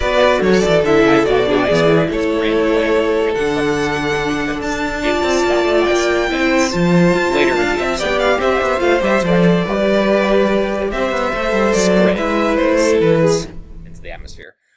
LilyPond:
<<
  \new Staff \with { instrumentName = "violin" } { \time 4/4 \tempo 4 = 143 d''4 cis''8 d''8 e''4 d''4~ | d''4 cis''2. | fis''2. a''4~ | a''2 g''2 |
a''2. g''8 f''8 | e''4 f''8 e''8 d''2~ | d''2 e''2 | d''4 e''4 c''4 b'4 | }
  \new Staff \with { instrumentName = "violin" } { \time 4/4 b'4 a'2~ a'8 gis'16 fis'16 | gis'4 a'2.~ | a'1 | d''2. c''4~ |
c''2 f''8 e''8 d''4 | c''2. b'4~ | b'2 c''2~ | c''4 b'4. a'4 gis'8 | }
  \new Staff \with { instrumentName = "viola" } { \time 4/4 fis'2 e'4 fis'8 d'8 | b8 e'2.~ e'8 | d'1 | f'2. e'4 |
f'2. g'4~ | g'4 f'8 g'8 a'4 g'4~ | g'2. a'4~ | a'4 e'2. | }
  \new Staff \with { instrumentName = "cello" } { \time 4/4 b4 fis8 e8 d8 cis8 b,4 | e4 a2. | d2. d'4~ | d'8 c'8 ais8 a8 ais4 c'4 |
f4 f'8 e'8 d'8 c'8 b4 | c'8 b8 a8 g8 f4 g4~ | g2 c'8 b8 a8 g8 | fis4 gis4 a4 e4 | }
>>